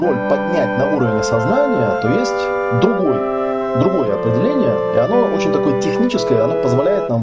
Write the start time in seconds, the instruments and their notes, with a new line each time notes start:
0.00 bassoon G3, horn D4, saxophone B4, clarinet G5
0.97 bassoon A3, saxophone C5, clarinet F5
1.03 horn A4
2.02 bassoon B3, horn G4, saxophone D5
3.03 bassoon C4, clarinet E5
3.57 saxophone C5
4.04 bassoon F3, horn A4, clarinet D5
5.07 bassoon G3, horn G4, saxophone B4
6.08 bassoon E3, horn G#4, clarinet E5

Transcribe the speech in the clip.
роль поднять на уровень осознания, то есть другой другое определение, и оно очень такое техническое, оно позволяет нам